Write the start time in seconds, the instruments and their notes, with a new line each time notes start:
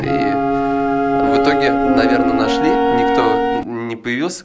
0.00 tuba C#3, clarinet C#4, violin G#4, flute F5
1.23 tuba C#4
1.84 tuba C4
2.42 tuba A#3, violin A#4, flute F#5